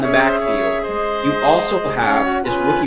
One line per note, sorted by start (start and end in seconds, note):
0.00 0.42 C#4
0.00 2.22 G#4
0.00 0.23 C#5
0.00 0.84 E5
0.23 0.39 C5
0.39 0.84 C#3
0.39 0.82 C#5
0.82 2.01 G#3
0.82 1.98 C5
0.82 2.00 D#5
2.00 2.43 C#4
2.00 2.42 C#5
2.00 2.22 F5
2.22 2.42 F#4
2.22 2.44 F#5
2.42 2.85 C#3
2.42 2.84 F4
2.42 2.85 B4
2.42 2.85 G#5